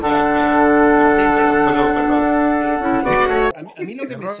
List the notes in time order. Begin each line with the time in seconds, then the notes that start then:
0.00 D3 D4 A4 F#5
2.07 D4
2.79 C#4 E4
3.02 B3 F#4 D5
3.28 A3 C#5